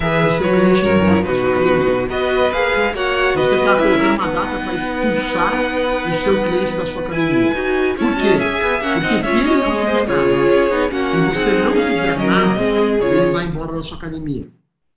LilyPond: <<
  \new Staff \with { instrumentName = "violin" } { \time 4/4 \tempo 4 = 143 e''4 cis''2 b'4~ | b'4 dis''4 f''4 fis''4 | dis''4 e''4 fis''2~ | fis''1~ |
fis''4 gis''2 a''4 | gis''4 fis''4 e''8 dis''4. | cis''2 fis''2 | f''4 dis''2 cis''4 | }
  \new Staff \with { instrumentName = "violin" } { \time 4/4 b'2 ais'4 fis'4~ | fis'4 b'2 cis''4 | b'4. ais'8 b'2~ | b'1~ |
b'2. cis''8 dis''8 | e''4. dis''8 cis''4. c''8 | gis'2 fis'4 gis'4~ | gis'4 ais'4 gis'2 | }
  \new Staff \with { instrumentName = "viola" } { \time 4/4 gis'4 fis'4. e'8 dis'4~ | dis'4 fis'4 gis'4 fis'4~ | fis'4 e'4 dis'2~ | dis'1~ |
dis'4 e'4 fis'4 e'8 fis'8 | gis'4 cis'8 dis'8 f'8 fis'8 gis'4 | f'4. dis'8 cis'4 dis'4~ | dis'8 cis'4 c'16 ais16 c'4 f'4 | }
  \new Staff \with { instrumentName = "cello" } { \time 4/4 e4 fis4 fis,4 b,4~ | b,4 b4 ais8 gis8 ais4 | b4 cis'4 b2~ | b1~ |
b4 e'4 dis'4 cis'4~ | cis'8 b8 ais8 c'8 cis'4 gis4 | cis4 cis'8 b8 ais4 c'4 | cis'4 fis4 gis4 cis4 | }
>>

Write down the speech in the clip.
para o seu cliente ir embora da sua academia. Você está colocando uma data para expulsar o seu cliente da sua academia. Por quê? Porque se ele não fizer nada e você não fizer nada, ele vai embora da sua academia.